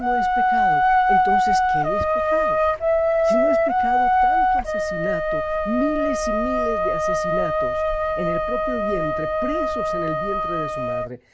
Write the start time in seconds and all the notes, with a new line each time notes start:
0.00 F#5
1.83 D#5
2.79 E5
3.69 F#5
4.64 D#5